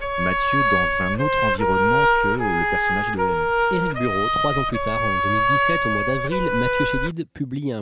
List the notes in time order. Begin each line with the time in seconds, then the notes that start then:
0.00 C#5
1.18 C5
1.58 A#4
2.39 G#4
3.17 A#4
3.94 D#5
4.72 C#5
6.30 B4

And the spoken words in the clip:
Mathieu dans un autre environnement que le personnage de M. Éric Bureau, trois ans plus tard, en 2017, au mois d'avril, Mathieu Chédid publie un